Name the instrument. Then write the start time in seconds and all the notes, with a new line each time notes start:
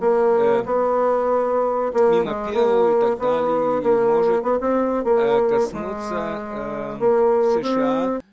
bassoon
0.00 A#3
0.65 B3
1.93 A#3
2.24 G#3
2.53 A#3
3.19 B3
3.83 A#3
4.42 B3
4.60 C4
5.04 A#3
5.73 G#3
6.99 A#3
7.61 C4